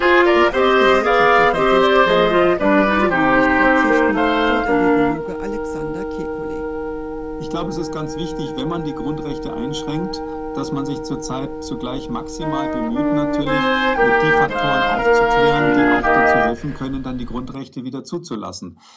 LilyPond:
<<
  \new Staff \with { instrumentName = "flute" } { \time 4/4 \tempo 4 = 116 c''8 d''8 dis''4 f''4 dis''8 d''8 | dis''4 d''4 c''2 | f''2 g''2~ | g''1~ |
g''1~ | g''1~ | g''2 gis''4 g''4 | f''2. dis''4 | }
  \new Staff \with { instrumentName = "oboe" } { \time 4/4 gis'8 ais'8 c''4 d''4 c''4~ | c''4 b'4 g'2 | c''4 ais'2.~ | ais'1~ |
ais'1~ | ais'1~ | ais'2 c''4 g'4 | c''4 ais'4. gis'8 g'4 | }
  \new Staff \with { instrumentName = "clarinet" } { \time 4/4 f'4 g'4 gis'4 g'4 | gis'8 f'8 d'8 dis'16 f'16 dis'2~ | dis'4 d'4 dis'2~ | dis'1~ |
dis'1~ | dis'1~ | dis'1~ | dis'2 d'4 ais4 | }
  \new Staff \with { instrumentName = "bassoon" } { \time 4/4 f'4 c'4 b4 c'4 | f4 g4 c4 c'8 ais8 | a4 ais4 dis2~ | dis1~ |
dis1~ | dis1 | dis'4 d'4 c'4 ais4 | gis4 ais4 ais,4 dis4 | }
>>